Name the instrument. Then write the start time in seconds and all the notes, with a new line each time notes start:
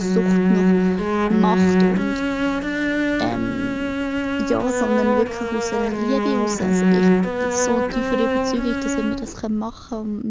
cello
0.00 F#3
0.98 G#3
1.30 F#3
1.97 C#4
2.62 D4
3.32 C#4
4.60 B3
5.26 A#3
5.91 G#3
6.61 F#3
7.24 B3
7.91 C4
8.57 C#4